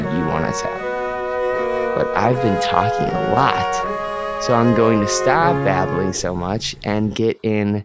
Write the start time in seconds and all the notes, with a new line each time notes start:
0.00 F#3 F#4 A#4 C#5
0.77 B3 B4 D#5
1.56 A#3
2.30 G#3 G#4 F5
3.08 F#3 A#4 C#5 F#5
3.82 G#3 G#4 D#5
4.60 C5
5.03 F#4
5.38 C#3 F4 G#4 C#5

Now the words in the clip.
you want to tell. But I've been talking a lot, so I'm going to stop babbling so much and get in